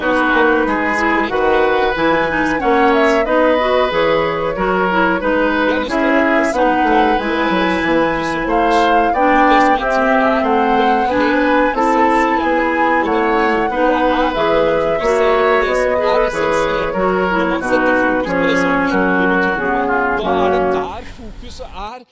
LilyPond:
<<
  \new Staff \with { instrumentName = "flute" } { \time 4/4 \tempo 4 = 92 b'2 fis''4 gis''4 | fis''8 e''8 dis''4 cis''2 | b'4 e''4 fis''4 gis''4~ | gis''4 f''4 g''4 e''4 |
fis''4 gis''4 a''4 gis''4 | fis''2 e''2 | dis''4 cis''2 b'4 | cis''4 ais'4 gis'4 fis'4 | }
  \new Staff \with { instrumentName = "oboe" } { \time 4/4 fis'4 gis'4 b'2 | cis''4 b'2 ais'4 | b'4 gis'4 b'2~ | b'4 c''4 d''4 g'4 |
c''4 b'4 a'4 gis'4 | cis''4 b'2 cis''4~ | cis''8 b'4. ais'4 fis'4 | gis'4 fis'4. f'8 cis'4 | }
  \new Staff \with { instrumentName = "clarinet" } { \time 4/4 dis'4. e'8 fis'4 e'8 dis'8 | cis'4 dis'8 fis'8 gis'4 fis'8 e'8 | dis'4 e'4 dis'4 e'4~ | e'2 d'4 c'4~ |
c'4 d'4 e'2~ | e'4 dis'4 gis'4 fis'4~ | fis'8 gis'16 a'16 gis'4 fis'8 e'8 dis'4 | cis'2 b4 ais4 | }
  \new Staff \with { instrumentName = "bassoon" } { \time 4/4 b8 ais8 gis4 dis4 e4 | ais4 b4 e4 fis4 | gis4 cis'4 b8 a8 gis8 fis8 | e4 a4 b4 c'4 |
a4 b4 c'4 b4 | a4 b4 e4 ais4 | b4 e4 fis4 b,4 | f4 fis4 cis4 fis,4 | }
>>